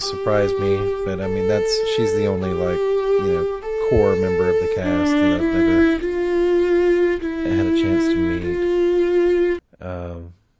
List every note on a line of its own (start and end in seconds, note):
0.01 1.21 G4
1.21 2.41 A4
2.41 3.61 G4
3.62 4.82 A4
4.83 5.39 D4
5.39 5.99 E4
6.00 7.20 F4
7.21 8.41 E4
8.42 9.59 F4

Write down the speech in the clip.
surprise me, but I mean that's she's the only like you know core member of the cast that I've never had a chance to meet. Um,